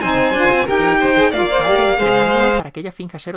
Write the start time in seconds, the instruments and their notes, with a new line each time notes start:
0.00 cello C4, saxophone D#4, violin C5 G#5
0.33 cello D4, saxophone F4
0.51 cello C4
0.65 cello D#4, saxophone G4, violin A#4 G5
0.99 violin C5
1.15 saxophone G#4
1.30 cello A#3, saxophone F4, violin D5 F5
1.50 saxophone C5
1.64 saxophone G4
1.96 cello G#3, saxophone G#4, violin C5